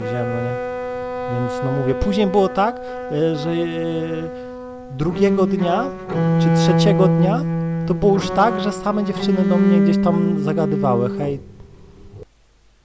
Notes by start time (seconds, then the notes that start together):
0.00 B3
5.13 G3
5.60 F#3
6.13 E3
8.20 F#3
9.18 G3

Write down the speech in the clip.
wziąłem, no nie. Więc no mówię, później było tak, e, że e, drugiego dnia, czy trzeciego dnia, to było już tak, że same dziewczyny do mnie gdzieś tam zagadywały, hej,